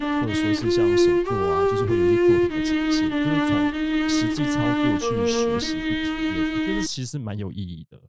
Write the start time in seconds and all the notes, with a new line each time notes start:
0.00 D4
0.28 D#4
0.64 F4
1.25 G4
1.88 F4
2.50 D#4
3.10 D4
3.72 D#4
4.38 D4
5.01 A#3
5.62 D#4